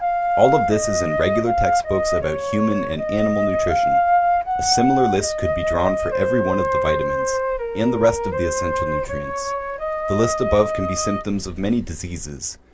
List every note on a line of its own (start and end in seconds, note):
0.00 0.69 F5
0.69 1.43 D#5
1.45 1.82 F5
1.84 2.21 D#5
2.21 2.95 C#5
2.96 3.69 D#5
3.69 4.43 F5
4.43 5.18 F#5
5.19 6.11 D#5
6.11 7.58 C5
7.58 8.31 A#4
8.31 9.05 C5
9.07 9.78 C#5
9.78 11.26 D#5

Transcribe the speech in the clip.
All of this is in regular textbooks about human and animal nutrition. A similar list could be drawn for every one of the vitamins, and the rest of the essential nutrients. The list above can be symptoms of many diseases,